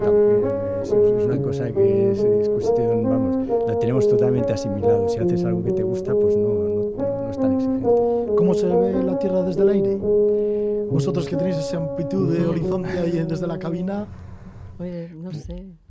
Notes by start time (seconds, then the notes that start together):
0.00 G#3
0.42 C#4
0.89 G#3
1.30 C#3
1.75 G3
2.16 G#3
2.63 A#3
3.03 C4
3.49 A#3
3.92 G#3
4.36 C#4
4.81 A#3
5.19 F3
5.65 F#3
6.05 G#3
6.97 C#4
7.37 C4
7.83 A#3
8.26 G#3
8.70 A#3
8.93 C4
9.11 C#4
9.56 G3
10.02 G#3
10.90 C#3
11.32 C#4
12.17 C#3
12.61 F#3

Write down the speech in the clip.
También es, una cosa que es, cuestión, vamos, la tenemos totalmente asimilado. Si haces algo que te gusta, pues no, no, no, es tan exigente. ¿Cómo se ve la Tierra desde el aire? Vosotros que tenéis esa amplitud de horizonte ahí desde la cabina. Oye, no sé.